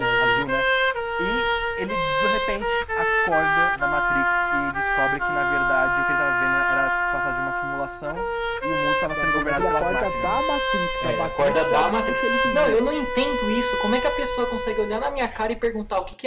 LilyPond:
\new Staff \with { instrumentName = "oboe" } { \time 4/4 \tempo 4 = 127 ais'4 c''4 ais'2 | c''4. ais'8 a'4 g'4 | f'2 g'4 f'4~ | f'1~ |
f'4~ f'16 ais'4 c''4 d''8. | cis''16 a'8 b'8 c''2~ c''8.~ | c''16 b'4 c''4.~ c''16 b'4~ | b'1 | }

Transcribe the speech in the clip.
É, azul. azul, né? E ele de repente acorda da Matrix e descobre que na verdade o que ele estava vendo era passado de uma simulação e o mundo estava sendo governado pelas acorda máquinas. da Matrix. É, a Matrix acorda é da Matrix. Não, eu não entendo isso. Como é que a pessoa consegue olhar na minha cara e perguntar o que que